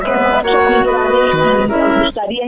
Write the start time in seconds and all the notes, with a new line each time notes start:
0.00 G#3 B3 B4 E5
0.42 A#3 F#4 C#5 F#5
0.85 B3 B4 D#5
1.67 C#4 E4 A#4 E5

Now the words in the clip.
que es mucho, muy grave y nos gustaría